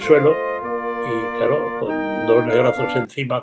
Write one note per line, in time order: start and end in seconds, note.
0.00 0.62 A3
0.00 1.84 F4
0.00 0.62 C5
0.00 0.29 F5
0.29 0.60 D#5
0.62 1.84 A#3
0.62 2.45 A#4
0.62 1.86 D5
1.84 2.45 D#4
1.84 2.76 D#4
1.84 2.48 G5
2.45 2.74 A3
2.45 2.75 C5
2.45 3.05 F5
2.74 3.05 B3
2.74 3.05 D4
2.74 3.05 D5